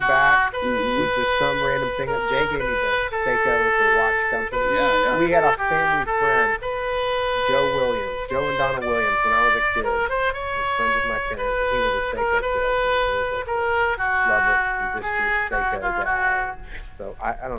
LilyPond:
\new Staff \with { instrumentName = "oboe" } { \time 4/4 \tempo 4 = 116 fis'4 b'2. | ais'4 b'4 a'2~ | a'8. b'4. a'8 g'4 a'16~ | a'8. b'2.~ b'16 |
c''4 d''2 ais'8 c''8 | cis''2 b'4. ais'8 | b'2 ais'4 fis'4~ | fis'4 gis'4 fis'8 f'8 fis'4 | }